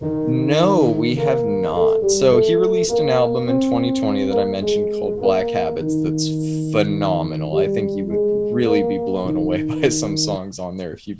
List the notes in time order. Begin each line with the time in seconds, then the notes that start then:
0.01 D#3
1.16 A#3
1.75 A3
2.01 G3
2.31 A3
2.89 A#3
3.46 C4
4.30 A#3
4.60 G#3
5.21 A#3
5.78 D#3
7.51 G3
8.08 G#3
8.65 A#3
9.25 D#3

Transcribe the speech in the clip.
No, we have not. So he released an album in 2020 that I mentioned called Black Habits that's phenomenal. I think you would really be blown away by some songs on there if you've